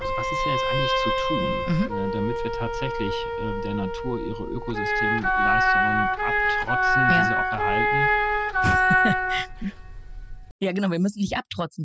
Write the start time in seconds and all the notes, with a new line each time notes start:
0.00 C5
1.89 A#4
4.73 G#4
5.22 F#4
6.17 G#4
6.67 F#4
7.58 G#4
8.53 F#4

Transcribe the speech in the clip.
Also was ist denn jetzt eigentlich zu tun, mhm. äh, damit wir tatsächlich äh, der Natur ihre Ökosystemleistungen abtrotzen, ja. die sie auch erhalten? Ja, genau, wir müssen nicht abtrotzen.